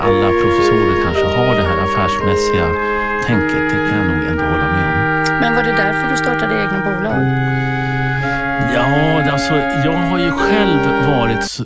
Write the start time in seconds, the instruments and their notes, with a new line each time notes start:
0.00 tuba A#3, viola F4, oboe A#4, trumpet C#5
0.57 tuba G#3
1.10 tuba G3, viola D#4, trumpet D#5
1.65 trumpet C#5
2.19 tuba G#3, trumpet C5
2.74 oboe G#4
3.27 tuba D#3, trumpet A#4
4.36 oboe G4
7.09 tuba C3, oboe G#4, trumpet F#5
8.18 tuba C#3, viola C#4, trumpet F5
9.26 tuba C#4
10.36 tuba G3, oboe A#4, trumpet G5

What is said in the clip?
alla professorer kanske har det här affärsmässiga tänket. Det kan jag nog ändå hålla med om. Men var det därför du startade egna bolag? Ja, alltså jag har ju själv varit